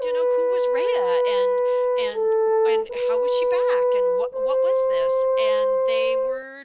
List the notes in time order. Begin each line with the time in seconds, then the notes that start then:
0.00 B4
2.13 A4
2.89 B4
4.32 C5